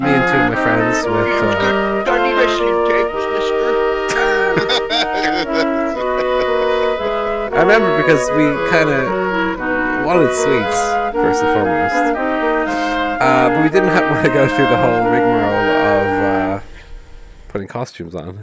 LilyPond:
<<
  \new Staff \with { instrumentName = "flute" } { \time 4/4 \tempo 4 = 116 f''4 dis''4 d''4 dis''4 | f''8 dis''8 d''4 dis''2~ | dis''4. fis''4 e''4 dis''8~ | dis''4. e''4 fis''8 e''8 dis''8~ |
dis''8 cis''2 b'4 dis''8~ | dis''8 f''4 fis''4 f''4 dis''8~ | dis''8 f''2 dis''4. | f''2 g''2 | }
  \new Staff \with { instrumentName = "oboe" } { \time 4/4 gis'4 g'8 a'8 ais'2 | c''4 ais'2.~ | ais'2.~ ais'8 b'8~ | b'2~ b'8 cis''4. |
b'4. ais'4 fis'4 b'8~ | b'4. ais'4 gis'4 g'8~ | g'8 c''4 ais'8 gis'8 g'4 c''8~ | c''4 ais'2. | }
  \new Staff \with { instrumentName = "clarinet" } { \time 4/4 c'8 d'8 dis'4 f'4 g'4 | f'2 g'2~ | g'4. dis'4 e'4 fis'8~ | fis'4. gis'4 fis'4. |
gis'16 a'16 gis'4 fis'8 e'8 dis'4 fis'8~ | fis'8 gis'4 d'8 dis'4 d'8 dis'8~ | dis'4. d'4 dis'4.~ | dis'4 d'4 dis'4 d'4 | }
  \new Staff \with { instrumentName = "bassoon" } { \time 4/4 f4 c'4 ais8 gis8 g4 | a4 ais4 dis2~ | dis4. dis'4 cis'4 b8~ | b8 ais4 gis4 ais4 b8~ |
b8 e4 fis4 b,4 b8 | ais8 gis4 ais4. b16 ais16 c'8 | ais8 gis4 ais4 dis4 gis8~ | gis8 f8 ais4 dis2 | }
>>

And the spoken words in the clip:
Me and two of my friends went. Uh, Got any wrestling tapes, Mister? I remember because we kind of wanted sweets first and foremost, uh, but we didn't want to go through the whole rigmarole of uh, putting costumes on.